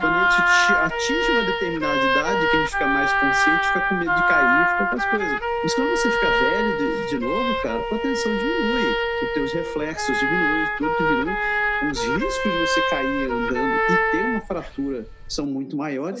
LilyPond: \new Staff \with { instrumentName = "oboe" } { \time 4/4 \tempo 4 = 133 f'2 ais'2 | c''4 ais'4 g'2~ | g'4 f'2 g'8 gis'8 | ais'1 |
c''4 ais'2.~ | ais'2 gis'2 | ais'4 gis'4. ais'8 c''4~ | c''4. ais'8 a'2 | }